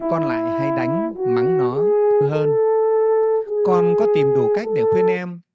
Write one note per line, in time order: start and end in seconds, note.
0.00 1.14 E4
1.15 1.72 F#4
1.72 2.29 G#4
2.31 3.46 A4
3.46 4.62 G#4
4.62 5.17 A4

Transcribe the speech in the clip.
con lại hay đánh, mắng nó hơn. Con có tìm đủ cách để khuyên em,